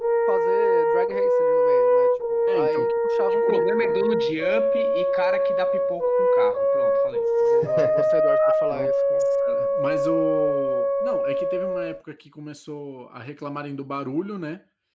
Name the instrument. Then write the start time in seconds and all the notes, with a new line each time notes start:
horn
0.00 A#4
1.10 B4
2.20 A#4
4.38 C#5
5.99 B4
6.53 C#5
7.12 A#4
7.65 D#5
8.75 C#5